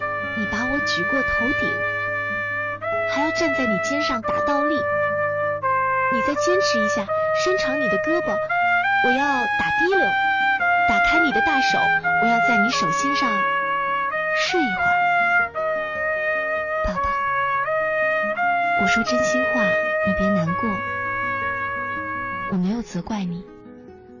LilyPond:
\new Staff \with { instrumentName = "trumpet" } { \time 4/4 \tempo 4 = 85 d''1 | e''2 d''2 | c''4 d''4 dis''2 | f''8 g''8 gis''4 g''4 f''4 |
g''4 f''4 cis''2 | dis''8 fis''8 f''4 dis''2 | cis''4 dis''4 f''4 dis''4~ | dis''4 cis''2. | }